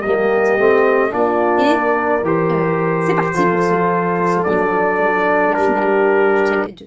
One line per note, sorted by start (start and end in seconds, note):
0.00 0.58 G3
0.00 0.58 A#3
0.00 1.11 G4
0.00 1.12 D#5
0.58 1.12 A3
0.58 1.10 C4
1.10 2.22 A#3
1.10 2.21 D4
1.10 1.68 F4
1.10 2.24 D5
1.68 3.34 A#4
2.22 3.33 E3
2.22 3.34 G4
2.22 4.43 C5
3.34 4.45 F3
3.34 4.46 F4
3.34 5.57 A4
4.43 5.56 F#3
4.43 6.66 D4
4.43 5.54 D5
5.54 6.66 G3
5.54 6.66 G4
5.54 6.65 A#4